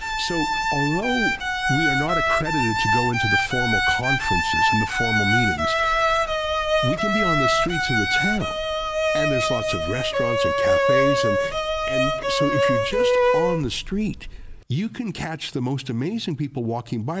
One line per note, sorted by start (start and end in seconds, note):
0.00 1.02 A5
1.02 1.37 G5
1.40 2.08 F#5
2.08 2.43 E5
2.45 3.13 A5
3.13 3.48 G5
3.50 4.02 F#5
4.02 4.20 G5
4.20 4.89 A5
4.89 5.58 F#5
5.58 6.26 E5
6.26 6.96 D#5
6.97 7.67 E5
7.69 8.39 F#5
8.40 10.13 D#5
10.13 11.51 C#5
11.51 12.21 D#5
12.22 12.91 C#5
12.91 13.61 B4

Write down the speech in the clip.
So although we are not accredited to go into the formal conferences and the formal meetings, we can be on the streets of the town and there's lots of restaurants and cafes and and so if you're just on the street you can catch the most amazing people walking by.